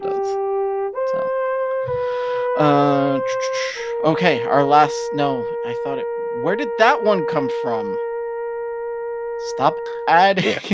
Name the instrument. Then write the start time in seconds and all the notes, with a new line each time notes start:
horn
0.00 G4
0.93 C5
1.87 B4
2.78 C5
3.75 A#4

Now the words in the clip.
does. So, uh, okay, our last. No, I thought it. Where did that one come from? Stop adding.